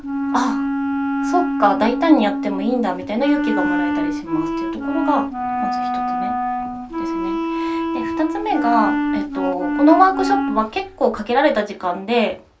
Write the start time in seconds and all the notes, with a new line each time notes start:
0.00 C#4
3.17 D4
4.23 E4
4.76 C#4
5.29 B3
6.90 E4
8.49 D4
9.28 C#4
9.56 D4
10.08 C#4